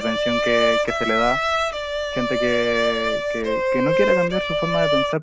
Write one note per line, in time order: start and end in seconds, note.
0.00 0.86 D5
0.87 1.72 E5
1.72 3.43 D5
3.44 4.29 C5
4.30 5.14 D5